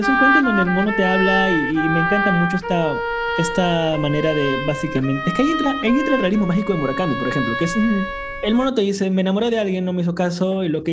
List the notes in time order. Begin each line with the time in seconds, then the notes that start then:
0.01 G4
0.42 F4
0.65 G4
0.86 A4
1.74 G4
2.62 A#4
3.92 C5
5.02 D#5
5.86 C5
6.33 C#5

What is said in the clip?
Es un cuento en donde el mono te habla y, me encanta mucho esta, esta manera de básicamente. Es que ahí entra, ahí entra el realismo mágico de Murakami, por ejemplo, que es. El mono te dice: Me enamoré de alguien, no me hizo caso y lo que